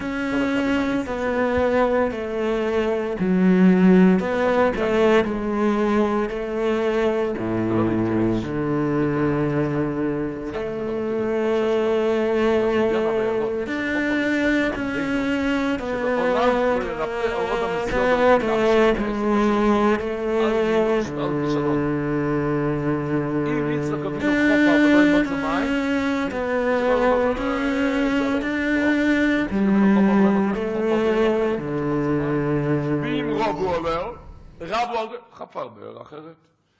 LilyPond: \new Staff \with { instrumentName = "cello" } { \time 4/4 \tempo 4 = 57 cis'4 b4 a4 fis4 | b8 a8 gis4 a4 a,4 | d2 a2~ | a4 d'4 cis'4 b4 |
ais4 b8 a8 gis4 a4 | d2. d'4 | cis'4 b4 cis'4 d'4 | g4 a4 d2 | }